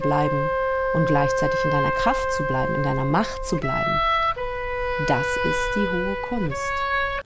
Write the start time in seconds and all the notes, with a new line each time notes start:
0.00 C5
3.61 E5
4.36 B4
6.49 C#5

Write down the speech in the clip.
bleiben und gleichzeitig in deiner Kraft zu bleiben, in deiner Macht zu bleiben, das ist die hohe Kunst.